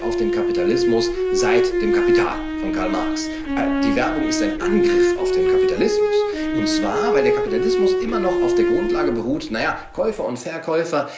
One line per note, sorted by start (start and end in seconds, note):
0.00 1.14 F4
1.14 1.70 F#4
1.70 2.28 F4
2.29 3.45 D#4
3.45 3.99 C#4
3.99 4.57 D#4
4.60 5.17 F4
5.17 5.75 F#4
5.76 6.33 G#4
6.33 6.89 D#4
6.89 7.46 G#4
7.46 8.04 F#4
8.09 9.25 F4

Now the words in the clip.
auf den Kapitalismus seit dem Kapital von Karl Marx. Äh, die Werbung ist ein Angriff auf den Kapitalismus. Und zwar, weil der Kapitalismus immer noch auf der Grundlage beruht, naja, Käufer und Verkäufer,